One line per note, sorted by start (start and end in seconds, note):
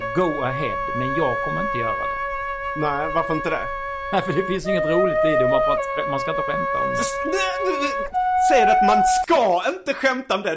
0.00 4.59 C#5
4.64 5.77 D#5
5.77 8.08 C#5
8.10 9.24 F#5